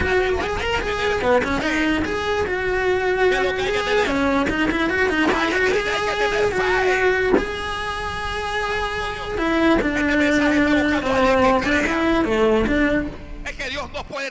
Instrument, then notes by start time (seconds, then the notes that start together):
cello
0.00 F#4
0.40 G#4
0.60 A#4
0.81 G#4
1.21 B3
1.43 C#4
1.61 D#4
2.04 G#4
2.46 F#4
3.66 G#4
4.06 C#4
4.49 D#4
4.71 E4
4.89 F#4
5.09 D#4
5.32 E4
5.51 F#4
5.72 G#4
6.51 F#4
7.37 G#4
9.37 E4
9.81 D4
11.02 C4
11.63 D4
11.86 E4
12.24 A3
12.67 D4